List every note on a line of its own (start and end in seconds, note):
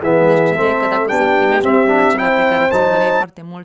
0.00 0.55 E3
0.00 0.56 B3
0.00 0.54 G#4
0.00 1.08 E5
0.55 1.10 A3
0.55 1.08 C4
0.55 1.09 A4
1.08 1.62 B3
1.08 1.62 D4
1.08 2.17 G4
1.08 1.62 G5
1.62 2.70 C4
1.62 1.87 C4
1.62 2.18 E5
1.87 2.14 D4
2.16 2.70 E4
2.16 3.24 C5
2.16 2.71 G5
2.71 3.24 F#3
2.71 3.24 D#4
2.71 3.24 A5